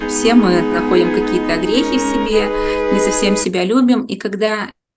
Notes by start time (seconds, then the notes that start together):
0.00 G#3 B3 D#4 G#4
1.71 C#4 A#4
2.31 D#4 G#4 B4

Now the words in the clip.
Все мы находим какие-то огрехи в себе, не совсем себя любим, и когда